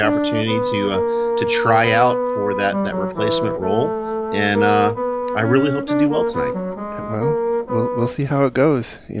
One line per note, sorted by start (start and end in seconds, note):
0.00 0.45 D4
0.46 0.91 B3
0.91 1.81 A#3
1.81 2.71 B3
2.71 2.90 G3
2.90 3.13 F#3
3.14 3.59 E3
3.60 4.50 A3
4.53 4.94 A#3
4.94 5.39 B3
5.39 5.84 C#4
5.87 6.09 D4
6.09 6.31 A#3
6.33 6.53 B3
6.53 6.75 F#3
6.75 7.19 G#3
7.19 7.64 A#3
7.67 8.12 B3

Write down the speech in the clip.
opportunity to uh, to try out for that that replacement role, and uh, I really hope to do well tonight. Well, we'll we'll see how it goes. You